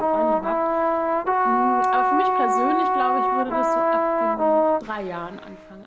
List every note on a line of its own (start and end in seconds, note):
0.00 0.42 D#4
0.42 1.26 E4
1.26 3.47 F#4
3.50 4.38 E4
4.38 4.82 D#4